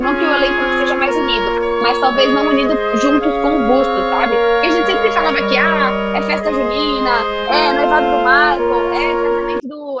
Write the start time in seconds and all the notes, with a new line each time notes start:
0.00 C#4 F4 G#4 C#5
0.56 C4
1.06 A#3 A#4
1.62 C#5
2.12 G#3 G#4 D#5
2.69 C5
3.19 C#4 C#5 F5
3.78 C4
4.28 A#3 A#4
4.81 G#3
5.34 G3 D#5
6.41 G#3 G#4 C5
7.47 A3 F4 F5
8.56 A#3 A#4 C#5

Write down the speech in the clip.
Não que o elenco não seja mais unido, mas talvez não unido juntos com o Bustos, sabe? Porque a gente sempre falava que ah, é festa junina, é noivado do Michael, é casamento do.